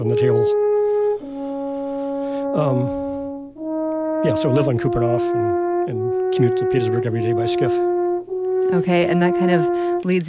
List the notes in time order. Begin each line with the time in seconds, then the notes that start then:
0.00 G#4
1.20 C#4
3.55 D#4
4.71 F4
5.88 F#4
7.06 F4
8.27 F#4
8.86 F4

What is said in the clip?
on the table. Um, yeah, so I live on Kupreanof and, and commute to Petersburg every day by skiff. Okay, and that kind of leads